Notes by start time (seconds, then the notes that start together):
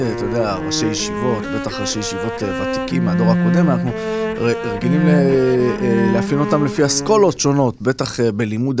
0.00 A#2
0.49 D#3
0.99 G#3
1.43 C#4
1.71 C4
1.92 A#3
2.40 C4
2.90 F3
3.88 A3
4.36 A#3
4.81 F3
5.34 A#3
5.58 G#3
5.79 G3
6.27 G#3
6.79 C#3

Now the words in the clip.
אתה יודע, ראשי ישיבות, בטח ראשי ישיבות ותיקים מהדור הקודם, אנחנו רגילים לאפיין אותם לפי אסכולות שונות, בטח בלימוד